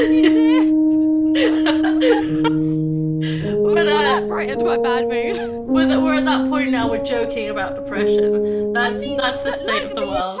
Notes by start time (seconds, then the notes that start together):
0.00 D#4
2.26 D#3
3.42 G#3
4.53 A#3
5.68 C4
6.82 C#4
7.93 G#3
9.05 C#4